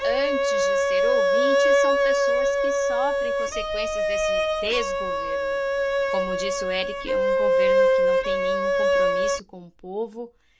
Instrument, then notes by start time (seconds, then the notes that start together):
violin
0.00 C#5
3.51 D#5
4.72 C#5
7.06 C5
8.24 C#5